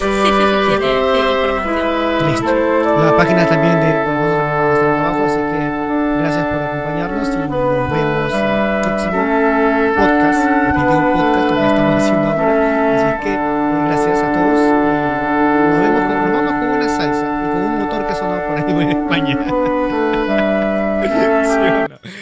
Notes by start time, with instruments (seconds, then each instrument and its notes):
0.00 bassoon G3, clarinet G4, oboe B4, flute D5
0.79 bassoon C4, oboe C5, flute E5
1.63 bassoon G#3, clarinet E4, oboe B4
2.41 bassoon A3, oboe A4, flute C5
2.83 flute D5
3.22 bassoon C#3, flute E5
4.03 bassoon D3, clarinet D4, flute F#5
5.87 bassoon D4
7.06 bassoon C#4
7.49 bassoon B3, oboe B4
7.88 bassoon A3
8.29 bassoon G3, flute E5
9.11 bassoon A3, clarinet C#4, oboe A4
9.93 clarinet D4, bassoon D4, flute F#5
10.33 bassoon C#4
10.73 bassoon B3, oboe B4
11.17 bassoon A3
11.55 bassoon G3, flute E5
12.34 bassoon A3, clarinet C#4, oboe A4
13.17 bassoon D3, clarinet D4, flute F#5
17.85 bassoon D4
19.04 bassoon C#4
19.45 bassoon B3, oboe B4
19.90 bassoon A3
20.26 bassoon G3, flute E5
21.07 bassoon A3, clarinet C#4, oboe A4
21.48 oboe G4